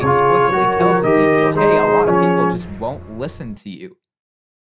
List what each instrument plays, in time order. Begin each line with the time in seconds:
0.00 tuba C#3, trombone F4, horn G#4, trumpet C#5
0.50 tuba F#3, trombone F#4, horn A#4
0.79 tuba F3
1.03 tuba D#3, trombone G4, trumpet D#5
1.54 tuba G#3, trombone D#4, horn G#4, trumpet C5
2.05 tuba F3, trombone C#4, trumpet C#5